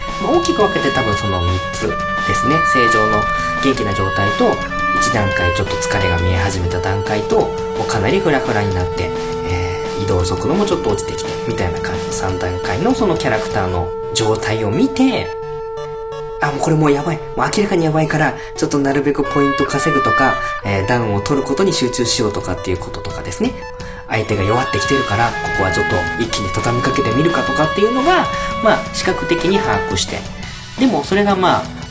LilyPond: \new Staff \with { instrumentName = "oboe" } { \time 4/4 \tempo 4 = 64 cis''2 d''2 | cis''4 d''8 c''8 b'4 a'4~ | a'1~ | a'1~ |
a'1~ | a'8 cis''8 d''4 b'2~ | b'2 cis''4 gis'4 | cis''2. b'8 a'8 | }